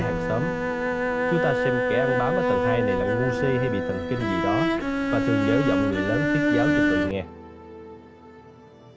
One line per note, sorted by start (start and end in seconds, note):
0.00 4.20 B3
4.20 4.78 E4
4.80 5.93 C#4
5.93 7.10 D4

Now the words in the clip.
hàng xóm. Chú ta xem kẻ ăn bám ở tầng 2 này là ngu si hay bị thần kinh gì đó và thường dở giọng người lớn thuyết giáo cho tôi nghe.